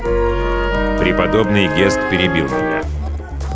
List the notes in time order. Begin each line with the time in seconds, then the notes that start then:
0.00 A#3 F4 A#4 C#5
0.38 G#3
0.70 G3 D#4 D#5
1.42 G#3 G#4 C5
1.76 C4
2.11 F3 C#4 C#5
2.48 D#3 D#4 G4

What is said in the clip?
Преподобный Гест перебил меня.